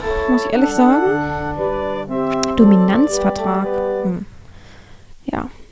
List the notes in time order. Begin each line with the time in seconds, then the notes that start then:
0.00 A3 E4 A5
0.06 C#5
0.52 D4 A4 F#5
1.05 D3
1.54 G3 B4 D5
2.07 C4 G4 E5
2.57 F#3 A4 D5
3.07 G3 B3 G4
3.35 A3
3.62 B3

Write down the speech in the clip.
Muss ich ehrlich sagen. Dominanzvertrag. Hm. Ja,